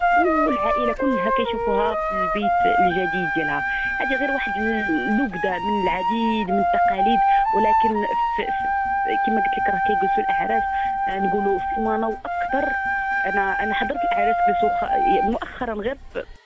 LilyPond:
\new Staff \with { instrumentName = "flute" } { \time 4/4 \tempo 4 = 125 f''8 dis''8 d''4 c''4 ais'4 | dis''4 f''4 g''2~ | g''2. gis''8 ais''8~ | ais''4. f''4 g''4 a''8~ |
a''8 ais''4 g''2~ g''8~ | g''1~ | g''4. f''8 g''2~ | g''4 f''2 g''4 | }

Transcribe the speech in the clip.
والعائلة كلها كيشوفوها في البيت الجديد ديالها. هذه غير واحد النبذة من العديد من التقاليد. ولكن كما قلت لك راه كيجلسوا الإعراس. آه، نقولوا سيمانه وأكثر أنا أنا حضرت الإعراس جلسوا مؤخرا غير